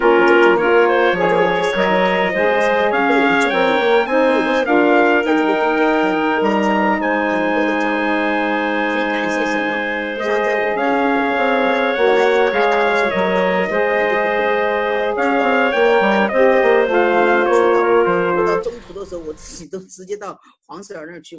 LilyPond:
<<
  \new Staff \with { instrumentName = "trumpet" } { \time 4/4 \tempo 4 = 103 ais'4 cis''2 dis''4~ | dis''4 f''4 g''4 gis''4 | f''4 g''2 ais''4 | gis''1~ |
gis''4. dis''4 f''4.~ | f''8 fis''4 f''4 dis''4.~ | dis''2 f''4 g''4 | dis''4 f''4 cis''4 c''4 | }
  \new Staff \with { instrumentName = "clarinet" } { \time 4/4 f'4 ais'8 c''8 cis''2 | c''4 cis''2 c''4 | ais'1 | c''1~ |
c''2~ c''8 cis''4.~ | cis''2.~ cis''8 c''8~ | c''2 cis''2 | c''2~ c''8 ais'4 a'8 | }
  \new Staff \with { instrumentName = "saxophone" } { \time 4/4 cis'4 f'4 gis'4 ais'4 | gis'2 ais'4 dis'4 | f'4 dis'2.~ | dis'1~ |
dis'4. gis'2~ gis'8~ | gis'8 fis'4 gis'4 ais'4 gis'8~ | gis'2. ais'4 | g'4 f'2. | }
  \new Staff \with { instrumentName = "bassoon" } { \time 4/4 ais2 f4 fis4 | gis4 cis'4 c'8 ais8 c'4 | d'4 dis'2 g4 | gis1~ |
gis2~ gis8 cis'4 c'8~ | c'8 ais4 gis4 fis4 gis8~ | gis2 cis'8 c'8 ais8 g8 | c'8 ais8 a4 ais4 f4 | }
>>